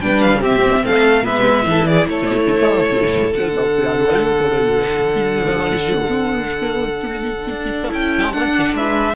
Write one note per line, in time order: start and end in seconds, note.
0.00 0.40 G3
0.00 0.42 D4
0.00 0.40 B4
0.00 0.20 G5
0.20 0.41 F5
0.40 0.82 C4
0.40 1.24 C4
0.40 0.82 G4
0.40 0.85 E5
0.85 1.26 A3
0.85 1.23 A4
0.85 1.25 F5
1.23 1.66 G#3
1.23 1.65 B3
1.23 1.65 B4
1.23 1.86 E5
1.66 2.07 E3
1.66 3.33 E4
1.66 1.88 A4
1.86 2.09 G#4
1.86 2.07 D5
2.07 2.90 A3
2.07 8.76 A4
2.07 3.33 C#5
2.91 3.33 A2
3.33 7.48 D3
3.33 7.88 D4
3.33 7.92 F#5
7.48 7.90 D4
7.88 8.33 C#4
7.88 8.30 E4
7.88 8.32 G5
8.32 8.73 D4
8.32 9.14 D4
8.32 8.74 F#5
8.73 9.14 G#3
8.73 9.14 B4
8.73 9.14 E5